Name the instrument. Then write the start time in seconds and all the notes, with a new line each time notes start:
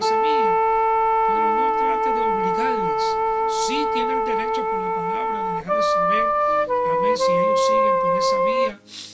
saxophone
0.00 A4
5.67 D5
6.67 B4
7.17 C5